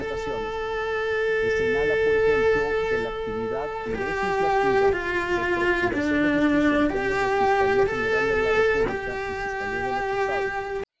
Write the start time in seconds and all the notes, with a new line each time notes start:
0.00 A4
3.94 G4
4.93 F4
5.93 D4
6.89 G4
7.86 A4
8.88 G4